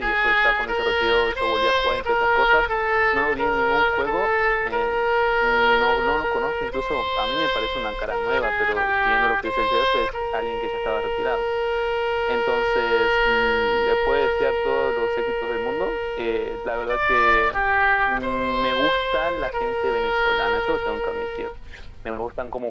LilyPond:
\new Staff \with { instrumentName = "oboe" } { \time 4/4 \tempo 4 = 89 gis'4 ais'4 c''4 ais'4 | a'4 ais'4 a'4 ais'4~ | ais'2 c''2 | ais'8 gis'8 g'4 c''4 ais'4~ |
ais'1~ | ais'1~ | ais'4 d''4 g'4 c''4~ | c''4 ais'2. | }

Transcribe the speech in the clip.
y después ya cuando él se retiró yo volví a jugar y todas esas cosas. No lo vi en ningún juego. No, no lo conozco, incluso a mí me parece una cara nueva, pero viendo lo que dice el chef es alguien que ya estaba retirado. Entonces, le puede desear todos los éxitos del mundo. Eh, la verdad que mm, me gusta la gente venezolana, eso lo tengo que admitir. Me gustan cómo